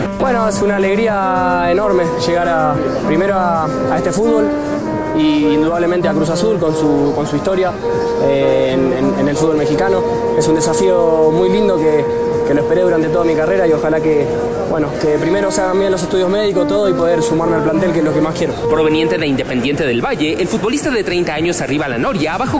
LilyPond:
\new Staff \with { instrumentName = "bassoon" } { \time 4/4 \tempo 4 = 100 g2 c'4 b4 | c'4 g4 c'4 d'4 | dis'4 ais8 gis8 g8 f8 dis4 | gis4 ais4 dis8 f8 g8 dis8 |
ais1~ | ais1~ | ais4 dis'2~ dis'8 d'8 | c'8 ais8 a8 g8 f4 ais4 | }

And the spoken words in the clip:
Bueno, es una alegría enorme llegar a, primero a, este fútbol y indudablemente a Cruz Azul con su, con su historia eh, en el fútbol mexicano. Es un desafío muy lindo que, que lo esperé durante toda mi carrera y ojalá que, bueno, que primero se hagan bien los estudios médicos, todo, y poder sumarme al plantel, que es lo que más quiero. Proveniente de Independiente del Valle, el futbolista de 30 años arriba a la Noria, bajo